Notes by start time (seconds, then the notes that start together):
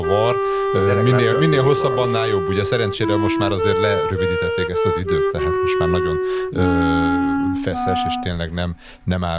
0.00 G4
2.98 E4
3.54 A4
4.14 A#4
4.71 A4
5.04 G4
5.34 F#4
6.52 C#4
7.68 B3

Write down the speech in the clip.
VAR. legalább Minél, minél hosszabb, annál jobb. Ugye szerencsére most már azért lerövidítették ezt az időt, tehát most már nagyon ö, feszes, és tényleg nem, nem áll